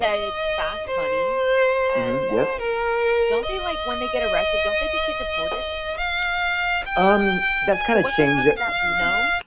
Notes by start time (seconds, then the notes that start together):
0.01 D#5
0.87 C5
2.58 A#4
3.42 D#5
5.97 F5
6.85 G5
7.71 G#5
8.56 F5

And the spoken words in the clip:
that it's fast money, and yep. um, don't they like when they get arrested? Don't they just get deported? Um, that's kind of what changed. with that? Do you know?